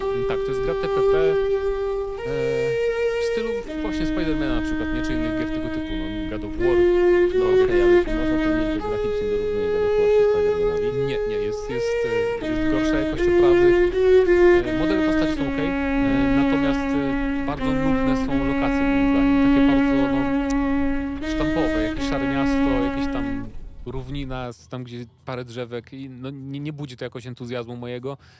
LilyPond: \new Staff \with { instrumentName = "viola" } { \time 4/4 \tempo 4 = 82 g'2. ais'4~ | ais'4 dis'2.~ | dis'4 f'4 fis'8 f'8 dis'4 | gis'1 |
ais'4 dis'4 f'4 fis'8 f'8 | dis'4 cis'2. | c'4 cis'2.~ | cis'4 dis'4 cis'2 | }